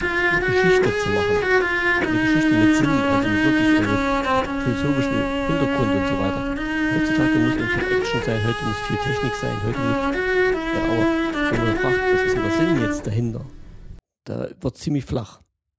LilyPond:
\new Staff \with { instrumentName = "cello" } { \time 4/4 \tempo 4 = 148 f'4 fis'4 gis'4. fis'8 | f'4 dis'2 cis'4 | dis'4. cis'4 c'8 cis'4~ | cis'1~ |
cis'16 dis'2~ dis'8 f'8 fis'8 ais'16~ | ais'16 gis'2.~ gis'8. | cis'4 fis'4 e'2 | d'8 e'8 fis'4. e'4 d'8 | }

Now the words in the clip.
eine Geschichte zu machen. Eine Geschichte mit Sinn, also mit wirklich, äh, mit philosophischem Hintergrund und so weiter. Heutzutage muss eben viel Action sein, heute muss viel Technik sein, heute muss, äh, aber wenn man so fragt, was ist denn der Sinn jetzt dahinter? Da wird ziemlich flach.